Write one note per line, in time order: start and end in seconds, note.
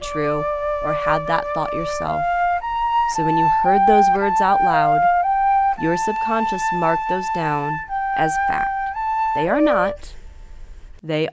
0.00 2.06 D5
2.06 2.59 F5
2.61 3.13 A#5
3.14 3.64 A5
3.64 4.17 G5
4.20 4.46 A5
4.47 4.72 G5
4.72 5.22 F5
5.22 5.75 G5
5.77 7.87 A5
7.88 8.93 G5
8.93 9.45 A5
9.45 9.98 D5